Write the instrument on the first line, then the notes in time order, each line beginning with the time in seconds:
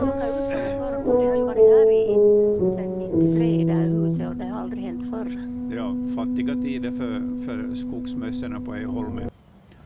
tuba
0.00 C#4
1.06 B3
1.55 A3
2.06 G#3
2.59 F#3
3.12 E3
4.15 B3